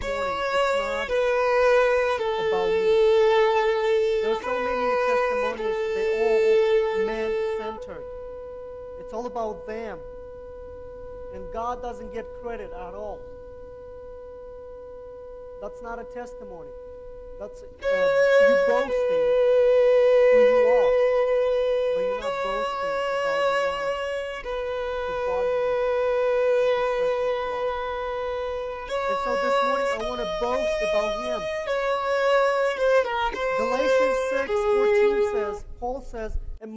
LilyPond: \new Staff \with { instrumentName = "violin" } { \time 4/4 \tempo 4 = 54 cis''4 b'4 a'2 | b'4 a'2 b'4~ | b'1~ | b'1 |
cis''4 b'2. | cis''2 b'2~ | b'2 cis''4 dis''4~ | dis''8 cis''4 c''16 ais'16 c''4 gis'4 | }